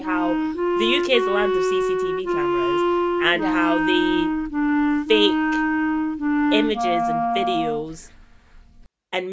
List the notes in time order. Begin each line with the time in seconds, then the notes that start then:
0.00 D#4
0.54 F4
1.10 F#4
2.23 F4
3.35 D#4
4.49 D4
5.05 D#4
6.17 D4
6.72 A#3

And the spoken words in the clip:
how the UK is the land of CCTV cameras and Yeah. how they fake images and videos and